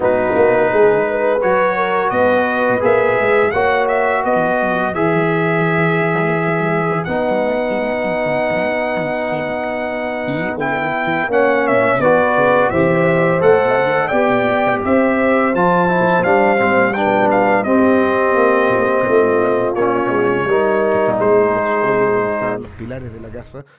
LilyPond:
<<
  \new Staff \with { instrumentName = "trumpet" } { \time 4/4 \tempo 4 = 85 b'2 cis''4 dis''4 | e''4 fis''8 e''8 dis''4 e''4~ | e''2 fis''2~ | fis''2. g''4 |
fis''8 e''8 d''4 e''4 fis''4 | g''4 e''4 a''4 f''4 | g''8 f''8 dis''2. | cis''2 c''2 | }
  \new Staff \with { instrumentName = "horn" } { \time 4/4 fis'4 gis'8 b'4 ais'8 b'4~ | b'4 cis''4 b'2~ | b'1~ | b'1 |
cis''4 b'4 c''2 | d''4 c''2. | b'4 g'2 f'4~ | f'4 ais'4 gis'2 | }
  \new Staff \with { instrumentName = "trombone" } { \time 4/4 dis'2 fis'2 | gis'4 fis'2 gis'4~ | gis'2 dis'2~ | dis'2. e'4 |
cis'4 fis'4 g'4 a'4 | g'2 f'8 e'8 d'8 c'8 | d'4 c'2. | cis'4 dis'2. | }
  \new Staff \with { instrumentName = "tuba" } { \time 4/4 b8 ais8 gis4 fis4 b4 | ais8 gis8 ais4 b4 e4~ | e2 b2~ | b1 |
ais4 b4 e4 a4 | b4 c'4 f4 g4~ | g4 c'4 ais4 a4 | ais8 gis8 g4 gis2 | }
>>